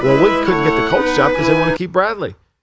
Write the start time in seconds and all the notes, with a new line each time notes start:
0.00 G#3 E4 B4 E5
0.45 A3 C#5 F#5
0.91 B3 D#4 B4
1.33 E3 E4 G#5
1.55 D#4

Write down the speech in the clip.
Well, Wink couldn't get the coach job because they want to keep Bradley.